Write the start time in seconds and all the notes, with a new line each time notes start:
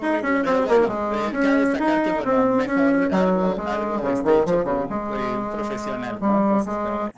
0.02 D#4
0.22 C#4
0.45 C4
0.68 A#3
0.87 G#3
1.32 C#4
1.79 D#4
2.24 C4
2.65 C#4
3.11 F#3
3.57 G#3
4.01 C#3
4.23 D#3
4.45 F3
4.64 C#3
4.89 G#3
6.20 G3
6.65 G#3